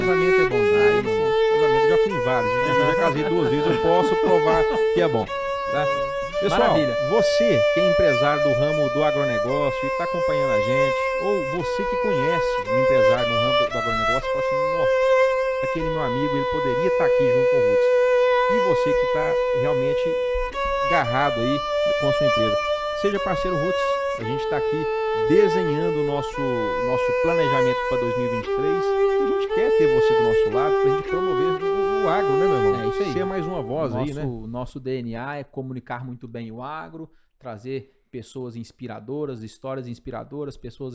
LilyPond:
\new Staff \with { instrumentName = "violin" } { \time 4/4 \tempo 4 = 57 fis'8 gis'8 a'4 b'4 a'4~ | a'4 cis''4 d''2~ | d''4 c''2 b'4 | c''8 d''8 e''8 c''4. b'4~ |
b'2.~ b'8 cis''8 | d''2 cis''4 a'4~ | a'4 b'2 g'4 | a'4 g'8 fis'8 g'2 | }